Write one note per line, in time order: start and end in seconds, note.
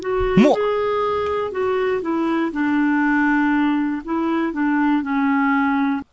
0.00 0.50 F#4
0.51 1.51 G#4
1.51 2.01 F#4
2.01 2.51 E4
2.52 4.02 D4
4.04 4.52 E4
4.52 5.02 D4
5.02 6.02 C#4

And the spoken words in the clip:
沫。